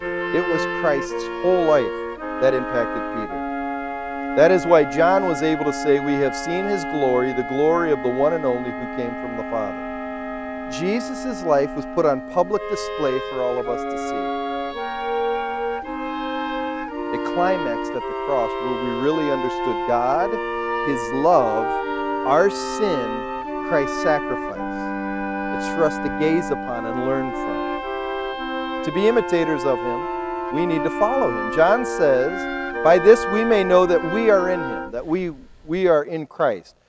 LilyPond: <<
  \new Staff \with { instrumentName = "flute" } { \time 4/4 \tempo 4 = 55 c''4 cis''4 dis''4 f''4~ | f''2. dis''4~ | dis''1~ | dis''8 f''4 g''4 gis''4 ais''8~ |
ais''4. a''4 ais''4 g''8 | ais''8 a''2 g''4.~ | g''2~ g''8 a''4.~ | a''4 g''2. | }
  \new Staff \with { instrumentName = "oboe" } { \time 4/4 a'4 ais'4 gis'2~ | gis'1~ | gis'2.~ gis'8 c''8~ | c''8 cis''2 c''4 ais'8~ |
ais'8 c''2 d''4 ais'8~ | ais'8 dis''4 d''4 b'4.~ | b'8 c''2.~ c''8 | d''4. f''8 d''4 c''8 ais'8 | }
  \new Staff \with { instrumentName = "clarinet" } { \time 4/4 f'2 dis'4 cis'4~ | cis'2. c'4~ | c'2.~ c'8 gis'8~ | gis'4. ais'4 dis'4 f'8~ |
f'8 g'4 f'2 g'8~ | g'4. fis'4 d'4.~ | d'8 e'8 f'8 g'8 e'8 f'4.~ | f'2. e'4 | }
  \new Staff \with { instrumentName = "bassoon" } { \time 4/4 f4 ais4 c'4 cis'4~ | cis'4 cis2 gis4~ | gis1~ | gis8 cis'4 ais4 c'4 d'8~ |
d'8 e'4 f'4 ais4 dis'8 | d'8 c'4 d'4 g4.~ | g8 c'8 d'8 e'8 c'8 f'4 e'8 | d'8 c'8 ais8 cis'8 ais4 c'4 | }
>>